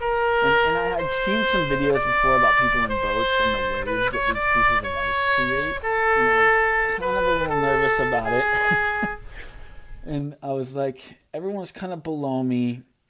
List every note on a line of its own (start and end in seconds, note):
0.00 0.97 A#4
0.97 1.94 C5
1.94 2.88 D5
2.88 3.85 C5
3.86 4.10 B4
4.12 4.34 C#5
4.34 4.82 D5
4.82 5.79 C#5
5.82 7.01 A4
7.01 7.49 B4
7.49 8.21 A4
8.23 9.20 G#4